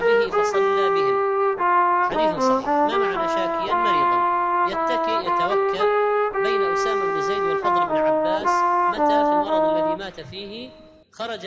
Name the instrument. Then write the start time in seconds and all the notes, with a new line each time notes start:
trombone
0.00 A#4
0.32 G#4
0.52 G4
1.58 F4
2.13 D#4
2.36 C4
2.65 D4
2.91 G4
3.15 E4
3.70 F4
4.72 E4
5.26 F4
5.49 G4
5.78 G#4
6.33 G4
7.62 F4
7.89 D#4
8.44 F4
8.96 D4
9.46 D#4